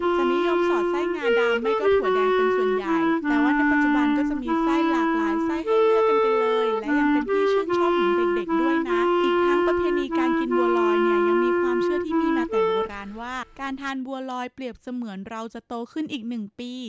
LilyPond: \new Staff \with { instrumentName = "clarinet" } { \time 4/4 \tempo 4 = 149 f'2. ais'4 | a'8 g'8 fis'2 e'4 | d'2. e'4~ | e'2 a'2~ |
a'4 d'4 g'4 f'4~ | f'4 e'4 f'2~ | f'4 e'4 f'2~ | f'2 e'4 a'4 | }